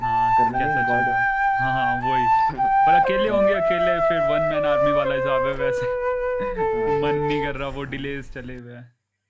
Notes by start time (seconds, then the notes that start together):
0.00 A5
0.52 G5
2.01 A5
2.56 G5
3.03 C5
3.29 D5
3.53 E5
4.53 D5
5.04 C5
5.57 B4
6.56 A4